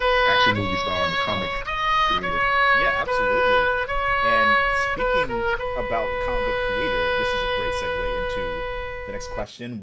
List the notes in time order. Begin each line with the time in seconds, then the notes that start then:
0.00 B4
0.54 C#5
1.65 D#5
2.22 C#5
3.06 B4
3.87 C#5
4.97 B4
5.29 A#4
5.58 B4